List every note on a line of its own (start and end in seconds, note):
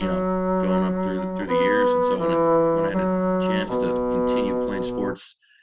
0.00 1.46 F#3
1.47 2.18 B3
2.18 2.91 E3
2.92 3.66 F#3
3.67 5.13 B2